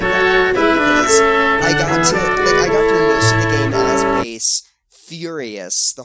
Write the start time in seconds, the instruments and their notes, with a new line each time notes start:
0.00 tuba F#3, cello F#4, oboe A4 C#5
0.55 tuba G#3, cello E4, oboe B4 E5
0.78 cello D4
1.05 tuba A3, cello C#4, oboe A4
1.60 tuba D3, cello D4, oboe F#5
1.85 tuba E3, cello B3, oboe G#4 E5
2.10 tuba F#3, oboe A4 D5
2.16 cello F#4
2.38 tuba G#3, oboe B4
2.64 tuba A3, cello E4, oboe A4 C#5
3.20 tuba A2
3.71 tuba G3, cello C#4, oboe E4 A4